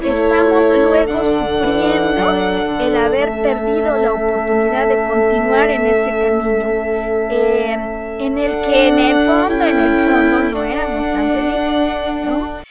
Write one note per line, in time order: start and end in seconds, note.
0.00 1.07 A3
0.00 1.05 E4
0.00 12.64 A4
0.00 1.06 C#5
1.06 1.60 D3
1.06 3.14 D4
1.06 3.16 F#5
1.60 2.12 E3
2.16 2.64 F#3
2.64 3.15 D3
3.14 8.42 A3
3.14 8.41 C#4
3.14 8.45 E5
8.42 9.46 D4
8.42 9.48 D4
8.42 9.49 F#5
9.46 10.52 C#4
9.46 10.53 E4
9.46 10.54 G5
10.52 12.62 D4
10.52 12.64 D4
10.52 12.64 F#5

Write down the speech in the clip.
estamos luego sufriendo el haber perdido la oportunidad de continuar en ese camino, em, en el que en el fondo, en el fondo no éramos tan felices. ¿No?